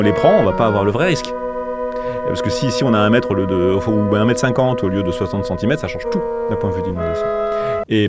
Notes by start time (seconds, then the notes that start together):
0.00 A#3 F#4 C#5 E5
0.46 F#3 A#4 D#5
0.91 B3 B4
6.02 A#3
6.94 G#3 G#4 E5